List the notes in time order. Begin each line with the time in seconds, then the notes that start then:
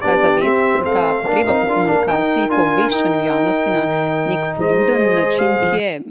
0.00 B3 D4 G4 D5
0.40 C4 E5
0.83 A3 A4 F5
1.24 A#3 D4 A#4
1.45 C4 D#4
1.67 D4 F4
1.86 A#3 D4
2.07 D#4 G5
2.49 D4 F4 G#5
2.90 D#4 G5
3.73 D#3
4.57 G#3 C5 D#5
4.98 G#4
5.37 G3 F5
5.61 F3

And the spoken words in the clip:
ta zavest, ta potreba po komunikaciji, po obveščanju javnosti na nek poljuden način, ki je